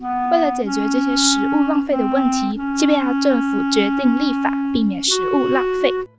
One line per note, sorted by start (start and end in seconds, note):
0.00 0.64 B3
0.64 1.89 C#4
1.89 2.53 C4
2.55 5.07 C#4
5.07 6.03 F#4